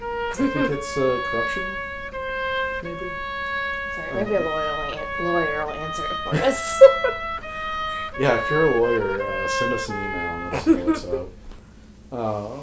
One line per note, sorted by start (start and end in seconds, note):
0.00 0.35 A#4
0.36 0.71 C5
0.71 2.12 C#5
2.12 2.82 C5
2.83 4.24 C#5
4.25 4.95 D#5
4.95 5.66 C#5
5.67 6.35 D#5
6.35 7.41 E5
7.41 8.12 D#5
8.12 8.81 C#5
8.81 8.99 C5
8.99 9.17 A#4
9.18 9.88 C5
9.88 10.59 G#4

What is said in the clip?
I think it's uh, corruption, maybe. Sorry, maybe a Um, lawyer will, an- lawyer will answer it for us. Yeah, if you're a lawyer, uh, send us an email and let us know what's up.